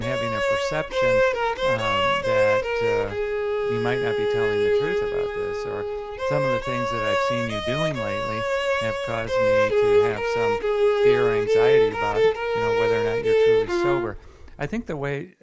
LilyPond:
\new Staff \with { instrumentName = "violin" } { \time 4/4 \tempo 4 = 136 cis''2 c''4 ais'8 c''8 | cis''4 c''4 ais'4 gis'4~ | gis'1~ | gis'2 c''4 cis''4~ |
cis''4 dis''4 cis''2~ | cis''4 c''4 gis'4 ais'4 | gis'2 a'4 ais'8 a'8 | ais'2 a'4 f'4 | }